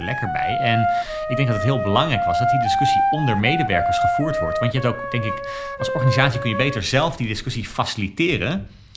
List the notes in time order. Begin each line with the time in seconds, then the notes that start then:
0.00 G#5
0.24 F#5
0.51 F5
1.05 D#5
2.11 F5
2.63 G5
3.13 G#5
3.43 F#5
3.70 F5
4.19 D#5
4.74 C#5
5.78 C5
6.31 C#5